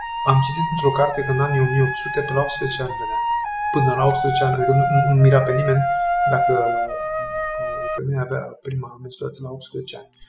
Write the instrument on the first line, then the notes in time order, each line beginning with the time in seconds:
flute
0.00 A#5
1.12 G#5
2.87 A#5
3.44 G#5
3.98 F#5
4.58 F5
5.16 D#5
5.73 F5
6.87 D#5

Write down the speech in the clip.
Am citit într-o carte că în anii 1800, pe la 18 ani vedea. Până la 18 ani, adică nu, nu mira pe nimeni dacă o femeie avea prima menstruație la 18 ani.